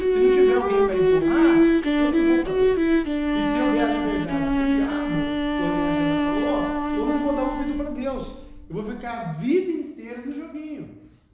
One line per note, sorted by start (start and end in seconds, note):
0.00 0.60 F#4
0.60 0.91 G4
0.93 1.21 F#4
1.21 1.82 E4
1.83 2.12 D4
2.12 2.43 E4
2.46 2.76 F#4
2.76 3.05 E4
3.05 4.27 D4
4.28 4.88 C#4
4.88 8.09 D4